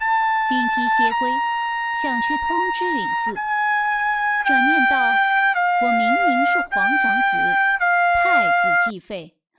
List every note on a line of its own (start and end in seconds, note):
0.00 1.11 A5
1.11 3.33 A#5
3.34 4.44 G#5
4.44 5.55 G5
5.55 6.66 F5
6.71 7.79 G5
7.79 8.90 F5